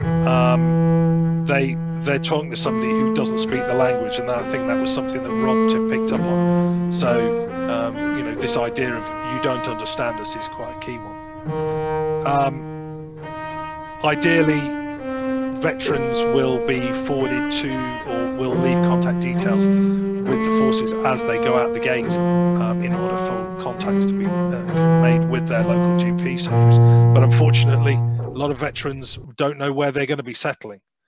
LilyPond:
\new Staff \with { instrumentName = "double bass" } { \time 4/4 \tempo 4 = 68 e2. a4 | b4 c'4 a4 f4 | ais8 c'8 d'8 ais8 dis'2~ | dis'4 dis2 dis'4 |
d'4 c'4 ais4 c'8 d'8 | dis'8 c'8 f4 g4 a4 | ais4 f4 fis4 g8 f8 | e4 f4 ais,2 | }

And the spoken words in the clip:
um, they they're talking to somebody who doesn't speak the language, and that, I think that was something that Rob picked up on. So um, you know, this idea of you don't understand us is quite a key one. Um, ideally, veterans will be forwarded to or will leave contact details with the forces as they go out the gate um, in order for contacts to be uh, made with their local GP surgeries. But unfortunately, a lot of veterans don't know where they're going to be settling.